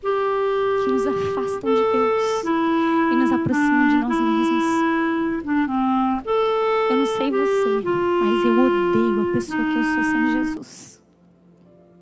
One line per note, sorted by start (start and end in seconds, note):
0.02 1.63 G4
1.63 2.43 A4
2.43 3.49 E4
3.49 4.03 D4
4.07 5.42 E4
5.44 5.66 D4
5.66 6.20 C4
6.24 7.30 A4
7.30 7.82 G4
7.82 9.44 F4
9.47 10.55 D#4